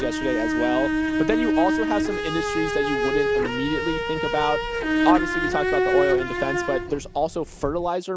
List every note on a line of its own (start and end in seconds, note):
0.00 2.05 D#4
2.05 3.43 G#4
3.46 4.82 A#4
4.82 5.16 D#4
5.17 5.52 F4
5.52 6.18 F#4
6.18 6.87 F4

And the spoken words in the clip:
yesterday as well. But then you also have some industries that you wouldn't immediately think about obviously we talked about the oil and defense, but there's also fertilizer